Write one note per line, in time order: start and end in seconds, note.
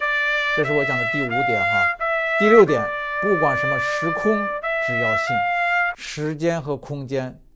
0.00 0.64 D5
0.64 1.29 E5
1.29 1.95 F5
1.99 2.65 E5
2.67 4.62 D5
4.62 5.26 E5
5.26 5.92 F5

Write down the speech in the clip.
这是我讲的第五点哈，第六点，不管什么时空，只要信，时间和空间，